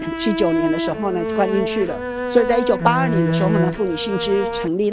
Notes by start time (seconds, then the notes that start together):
0.00 E4
0.92 A3
1.86 B3
2.79 E3
3.75 A#3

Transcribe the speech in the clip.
七九年的时候呢，关进去了。所以在一九八二年的时候呢，妇女新知成立。